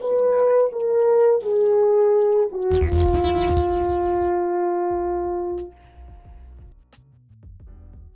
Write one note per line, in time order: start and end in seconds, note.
0.00 0.71 B4
0.72 1.42 A#4
1.42 2.49 G#4
2.51 2.86 F#4
2.86 5.71 F4